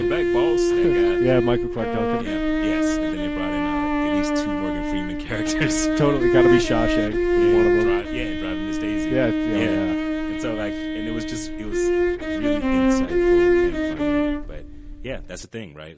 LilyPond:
\new Staff \with { instrumentName = "viola" } { \time 4/4 \tempo 4 = 133 f'1 | ais4 dis'2 d'4~ | d'2.~ d'8. dis'16~ | dis'4.~ dis'16 f'4 dis'4 f'16~ |
f'4.~ f'16 dis'2~ dis'16~ | dis'1~ | dis'2 f'4 dis'8 d'8 | c'4 f'4. dis'8 d'4 | }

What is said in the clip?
it back, boss. That guy. Yeah, Michael Clarke Duncan. Yep. Yes. And then they brought in uh, at least two Morgan Freeman characters. Totally got to be Shawshank is one of them. Dri- yeah, and driving Miss Daisy. Yeah, it's- yeah, yeah. And so like, and it was just, it was really insightful and funny. But yeah, that's the thing, right?